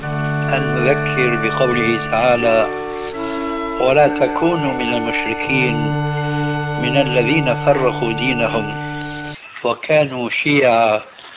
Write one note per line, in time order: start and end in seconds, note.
0.00 2.32 D3
0.00 2.34 A3
0.00 2.35 F#4
0.00 3.12 D5
2.32 3.09 D4
2.32 3.12 F#4
2.32 9.35 A4
3.09 3.87 C#4
3.09 3.89 E4
3.09 3.90 E5
3.87 5.42 D4
3.87 9.35 D4
3.87 9.35 F#5
5.46 9.35 D3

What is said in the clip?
أن نذكر بقوله تعالى ولا تكونوا من المشركين من الذين فرقوا دينهم وكانوا شيعا